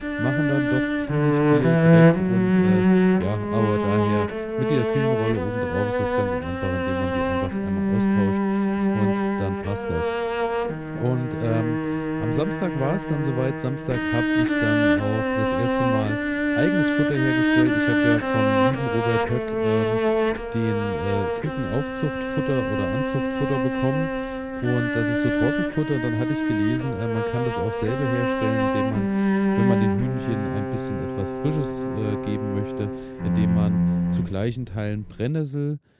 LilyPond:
\new Staff \with { instrumentName = "cello" } { \time 4/4 \tempo 4 = 56 d'4 d8 e8 fis4 gis4 | a4 b4 c'4 g4~ | g4 ais4 dis2~ | dis4 dis'8 d'8 c'4 d'4 |
dis'8 d'8 c'8 ais8 a4 ais4 | c'2. d'4 | dis'4 ais4 c'4 g4 | c2. f,4 | }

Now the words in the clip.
machen dann doch ziemlich viel Dreck und äh, ja, aber daher mit der Küchenrolle obendrauf ist das ganz einfach, indem man die einfach einmal austauscht und dann passt das. Und ähm, am Samstag war es dann soweit. Samstag habe ich dann auch das erste Mal eigenes Futter hergestellt. Ich habe ja vom lieben Robert Höck ähm, den äh, Kükenaufzuchtfutter oder Anzuchtfutter bekommen. Und das ist so Trockenfutter. Dann hatte ich gelesen, äh, man kann das auch selber herstellen, indem man, wenn man den Hühnchen ein bisschen etwas Frisches äh, geben möchte, indem man zu gleichen Teilen Brennnessel,